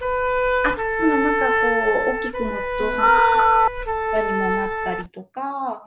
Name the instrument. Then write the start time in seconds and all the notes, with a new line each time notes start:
oboe
0.00 B4
0.77 A4
2.33 B4
3.86 A4